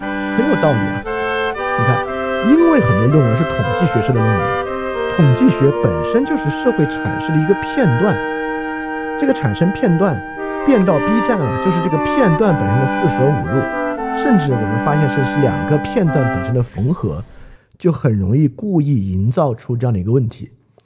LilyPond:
<<
  \new Staff \with { instrumentName = "flute" } { \time 4/4 \tempo 4 = 116 g''2 fis''4 g''4 | e''4 d''4 e''4 f''4 | g''8 f''8 dis''2 d''4 | g''1~ |
g''1~ | g''4 ais''4 a''2 | g''2 e''4 fis''4 | g''2. e''4 | }
  \new Staff \with { instrumentName = "oboe" } { \time 4/4 b'2 c''4 d''4 | c''4 d''4 c''2 | d''4 c''2 ais'4~ | ais'1~ |
ais'1~ | ais'8 c''8 d''4 dis''4 d''4 | b'2 g'4 a'4 | b'2. g'4 | }
  \new Staff \with { instrumentName = "clarinet" } { \time 4/4 d'2 a'4 g'4~ | g'2. a'4 | g'2 f'2 | dis'1~ |
dis'1 | g'2. fis'4 | d'2 e'8 d'8 c'4 | d'2. c'4 | }
  \new Staff \with { instrumentName = "bassoon" } { \time 4/4 g2 a4 b4 | c'4 b4 c'4 b8 a8 | b4 c'8 ais8 a4 ais4 | dis1~ |
dis1 | dis'4 d'4 c'4 d'4 | g2 c'8 b8 a4 | g2. c4 | }
>>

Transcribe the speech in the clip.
很有道理啊。你看，因为很多论文是统计学式的论文，统计学本身就是社会阐释的一个片段，这个产生片段 变到 B 站啊，就是这个片段本身的四舍五入。甚至我们发现是是两个片段本身的缝合，就很容易故意营造出这样的一个问题。